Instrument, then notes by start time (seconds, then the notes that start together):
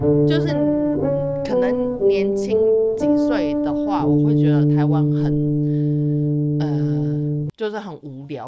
tuba
0.00 D3
0.47 D4
1.01 C#4
1.49 B3
1.99 G3
2.49 A3
3.00 D4
3.99 D3